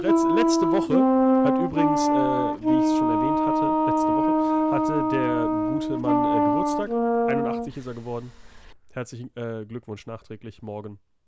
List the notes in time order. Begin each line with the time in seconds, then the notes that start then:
0.00 E4
0.86 C4
1.70 D4
2.58 D#4
6.00 D4
6.83 A#3